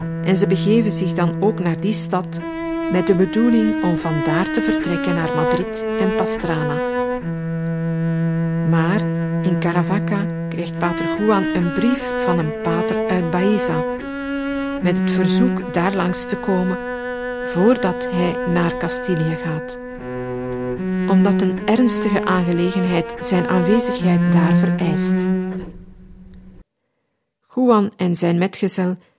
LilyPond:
\new Staff \with { instrumentName = "cello" } { \time 4/4 \tempo 4 = 75 e2. e'4 | dis'4 e'8 dis'8 cis'8 b8 a4 | b4 e2.~ | e4. e'8 dis'8 cis'8 b8 a8~ |
a8 b4 cis'4 fis4 b8~ | b1~ | b4 b,4 fis4 gis4 | ais4 b4 f4 fis4 | }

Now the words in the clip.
en ze begeven zich dan ook naar die stad met de bedoeling om vandaar te vertrekken naar Madrid en Pastrana. Maar in Caravaca krijgt Pater Juan een brief van een pater uit Baeza, met het verzoek daar langs te komen voordat hij naar Castilië gaat, omdat een ernstige aangelegenheid zijn aanwezigheid daar vereist. Juan en zijn metgezel